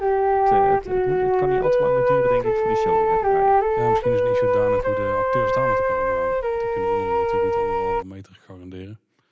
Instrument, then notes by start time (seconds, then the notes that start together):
flute
0.00 G4
0.85 F#4
1.62 B4
2.43 A4
3.23 G4
3.61 A4
4.02 B4
4.83 C5
6.42 A#4